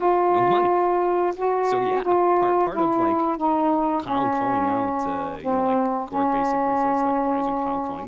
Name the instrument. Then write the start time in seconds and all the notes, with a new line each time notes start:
saxophone
0.00 F4
1.35 F#4
2.01 F4
2.71 E4
3.37 D#4
4.02 C#4
5.41 C4
6.08 C#4